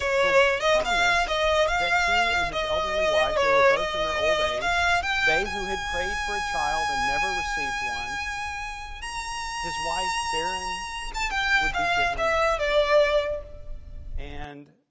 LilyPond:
\new Staff \with { instrumentName = "violin" } { \time 4/4 \tempo 4 = 143 cis''4. dis''8 f''4 dis''4 | f''2 dis''2 | cis''4 dis''2 f''4 | g''4 gis''2.~ |
gis''1~ | gis''4. ais''2~ ais''8~ | ais''2~ ais''8 a''8 g''4 | f''4 e''4 d''2 | }